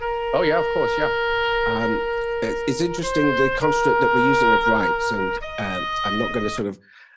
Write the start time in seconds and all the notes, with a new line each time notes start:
0.00 A#4
3.02 C5
3.61 A#4
5.41 D#5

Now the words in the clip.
oh yeah of course yeah um, it's interesting the construct that we're using of rights and um, i'm not going to sort of